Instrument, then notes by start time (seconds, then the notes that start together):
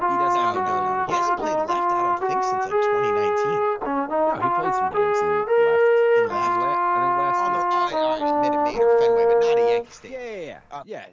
trombone
0.00 F4
0.54 F#4
1.10 F4
1.40 D#4
1.67 F4
2.21 F#4
2.70 G#4
3.85 C#4
4.09 D#4
4.40 F4
4.63 F#4
4.93 G#4
5.47 A#4
6.30 F4
7.91 D#4
8.19 D4
8.75 A#3